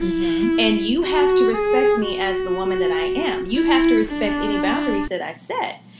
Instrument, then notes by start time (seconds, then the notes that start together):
viola
0.00 E4
1.03 F#4
1.53 G#4
2.01 F#4
3.54 E4
4.09 D4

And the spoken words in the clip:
hmm And you have to respect me as the woman that I am. You have to respect any boundaries that I set.